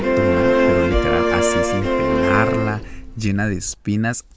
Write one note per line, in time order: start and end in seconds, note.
0.00 0.91 A3
0.00 0.89 C4
0.00 2.73 F4
0.00 0.91 C5
0.89 1.80 A#3
0.89 1.82 A#3
0.89 1.81 D5
1.82 2.73 A3
1.82 2.73 C4
1.82 2.74 C5